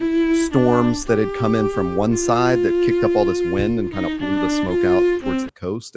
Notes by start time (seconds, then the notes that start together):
0.00 E4
0.50 D4
1.06 G4
2.11 F4
3.92 D#4
4.20 D4
4.68 F4
5.21 C4